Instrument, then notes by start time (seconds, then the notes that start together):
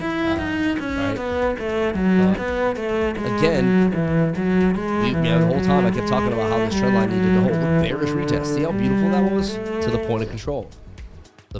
cello
0.00 E4
0.38 D#4
0.79 C#4
1.16 B3
1.59 A3
1.94 F#3
2.38 B3
2.76 A3
3.17 G#3
3.52 F#3
3.94 E3
4.36 F#3
4.75 G#3
5.13 E3
5.55 F#3
5.92 G#3
6.32 A3
6.70 G3
7.08 F#3
7.50 E3
7.89 D3
8.69 G3
9.47 A3